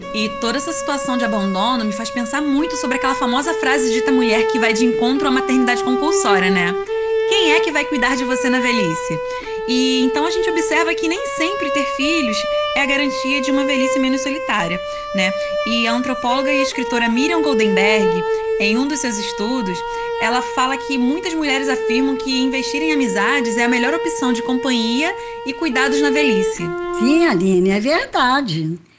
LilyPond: \new Staff \with { instrumentName = "violin" } { \time 4/4 \tempo 4 = 70 cis''2. b'4 | a'2 g'2 | a'4 b'2 a'4~ | a'4 cis''4 d''4 c''4~ |
c''4 d''2 c''8 ais'8 | a'2 ais'2~ | ais'4 a'4 ais'2~ | ais'2 a'4 f'4 | }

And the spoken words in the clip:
E toda essa situação de abandono me faz pensar muito sobre aquela famosa frase dita mulher que vai de encontro à maternidade compulsória, né? Quem é que vai cuidar de você na velhice? E então a gente observa que nem sempre ter filhos é a garantia de uma velhice menos solitária, né? E a antropóloga e escritora Miriam Goldenberg, em um dos seus estudos, ela fala que muitas mulheres afirmam que investir em amizades é a melhor opção de companhia e cuidados na velhice. Sim, Aline, é verdade.